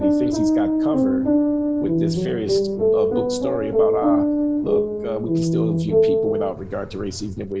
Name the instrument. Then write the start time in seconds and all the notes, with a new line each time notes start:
tuba
0.00 D4
0.31 D#4
0.93 C4
1.25 D4
1.86 E3
2.15 F#3
2.47 G3
2.79 A3
3.10 B3
3.41 C#4
3.72 A3
4.01 D4
4.64 G#3
5.25 E3
5.90 A3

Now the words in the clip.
he thinks he's got cover with this various uh, book story about ah look, uh, we can still view people without regard to race, even if we